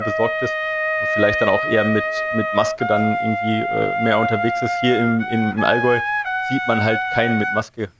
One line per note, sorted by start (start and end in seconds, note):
0.00 2.76 D#5
2.79 5.19 F5
5.19 5.54 F#5
5.56 6.24 G#5
6.24 7.62 F#5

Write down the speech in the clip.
besorgt ist und vielleicht dann auch eher mit, mit Maske dann irgendwie äh, mehr unterwegs ist. Hier im, im Allgäu sieht man halt keinen mit Maske.